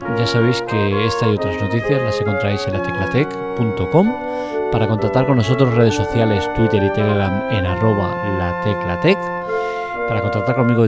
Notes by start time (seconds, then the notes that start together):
0.00 A#3 C#4 F4 A#4
0.67 D#4 C5
0.90 F4 A#4 C#5
1.35 C4 D#4 G#4 D#5
1.58 A#4
1.81 G#3 G#4 C5
2.24 C#4 C#5 F5
2.48 F#5
2.70 F3 C#4 G#5
2.92 B4
3.15 F#3 A#4 F#5
4.03 B3 D4 B4
4.49 A3 F#4
4.94 G3 B4 E5
5.40 A3 C#4 A4
5.85 D4 F#5
6.10 C4
6.30 A#3 A#4
6.55 A3 C5
6.74 G3 D5 G5
6.98 E4
7.07 F4
7.18 C4 E4 C5
7.65 F3 F4 A5
9.46 A3 F5
9.94 A#3 D5